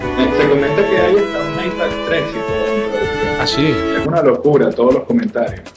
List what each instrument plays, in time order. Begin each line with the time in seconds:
0.00 cello B3, viola D4, violin F#4 B4
0.29 violin G#4
0.56 cello A3, viola E4, violin A4 C#5
1.15 cello G#3, violin B4 E5
1.76 violin D5
2.31 cello A3, violin A4 C#5
2.89 cello D4, viola D4, violin F#5
3.50 cello C#4, viola E4, violin E5